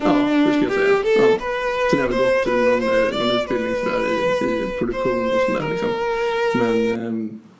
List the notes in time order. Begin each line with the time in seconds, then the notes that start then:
0.00 D4
0.68 G4
1.03 A4
1.39 B4
2.11 C5
2.45 B4
2.80 C5
3.11 D5
3.46 B4
4.92 C5
5.60 A#4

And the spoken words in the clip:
Ja, det skulle jag säga. Ja. Sen har jag väl gått till någon, eh, någon utbildning sådär i, i produktion och sådär liksom. Men ehm,